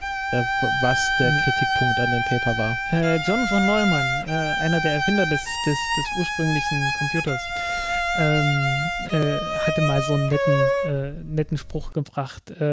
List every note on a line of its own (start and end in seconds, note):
0.00 3.02 G5
3.02 4.23 F5
4.27 5.45 G5
5.45 6.05 A#5
6.05 7.26 G#5
7.26 9.08 F5
9.09 10.30 D#5
10.32 10.92 C#5